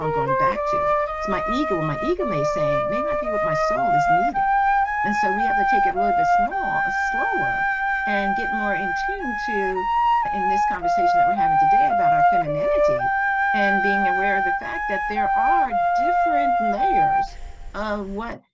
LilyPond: \new Staff \with { instrumentName = "flute" } { \time 4/4 \tempo 4 = 111 ais'8 c''8 d''4 dis''2 | d''2 dis''4 f''4 | g''4 gis''4 g''4 f''4 | g''1~ |
g''4 gis''4 ais''4 gis''4 | f''4 g''4 f''4 d''4 | g''2. gis''4 | g''4 f''2 g''4 | }